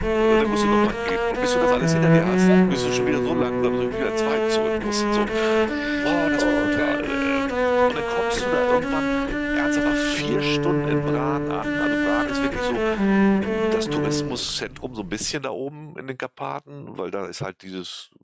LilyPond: \new Staff \with { instrumentName = "cello" } { \time 4/4 \tempo 4 = 134 a4 gis4 ais4 b4 | e4 fis4 b,2~ | b,8. a2 gis4 a16~ | a8. d'2. cis'16~ |
cis'8. b4 ais4 b4 cis'16~ | cis'8. d'2 d4~ d16~ | d2 d'4. cis'8 | b8 a8 g4 a4 d4 | }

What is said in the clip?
Und dann musst du nochmal treten. Und bis du das alles hinter dir hast, bist du schon wieder so langsam, so wie wieder einen zweiten zurück musst. So. Boah, das war Oh, brutal. geil. Und dann kommst du da irgendwann ernsthaft nach vier Stunden in Bran an. Also Bran ist wirklich so das Tourismuszentrum so ein bisschen da oben in den Karpaten, weil da ist halt dieses